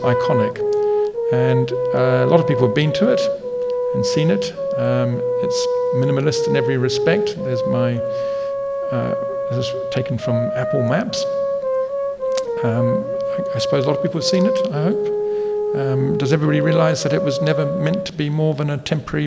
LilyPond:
\new Staff \with { instrumentName = "horn" } { \time 4/4 \tempo 4 = 106 b'4 gis'4 ais'4 b'4~ | b'4 cis''4 b'2 | cis''4 b'2 ais'4 | gis'4 c''4 cis''2~ |
cis''2 dis''4. cis''8~ | cis''8 c''8 cis''8 c''8 ais'8 c''8 cis''4~ | cis''4 c''4 gis'2~ | gis'4 c''4 cis''2 | }